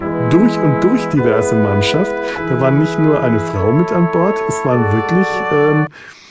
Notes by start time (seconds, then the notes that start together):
0.00 E3 G#3 B3 E4
1.15 G#3 B3 E4 B4
2.35 E3 E4 G#4
3.52 A3 A4 C#5
4.70 G#3 F#4 D5
5.31 F#3